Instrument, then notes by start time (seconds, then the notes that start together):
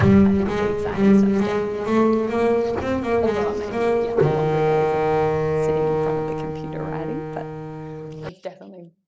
double bass
0.00 G3
0.47 G#3
0.94 G3
1.40 G#3
1.86 A3
2.29 A#3
2.81 C4
3.02 A#3
3.25 G#3
3.71 A#3
4.21 D#3